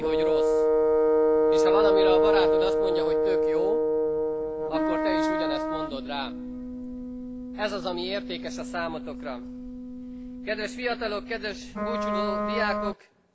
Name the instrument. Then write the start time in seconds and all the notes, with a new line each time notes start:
bassoon
0.00 D#3
4.72 D#4
5.89 B3
11.74 G#3